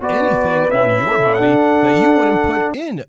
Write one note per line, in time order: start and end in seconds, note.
0.00 0.69 B3
0.00 0.69 F#4
0.00 1.04 B4
0.00 0.70 D5
0.70 1.37 C#4
0.70 1.39 E4
0.70 1.34 E5
1.05 2.74 A4
1.34 2.74 D4
1.34 2.72 F#5